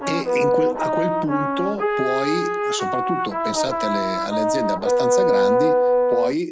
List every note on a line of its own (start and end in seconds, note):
0.00 0.24 C#4
0.24 0.74 B3
0.78 1.27 D#4
1.27 1.77 C#4
1.79 2.79 G#4
2.79 3.29 F#4
3.30 3.54 E4
3.54 3.67 D#4
3.70 4.30 E4
4.30 4.80 D#4
4.84 6.33 B3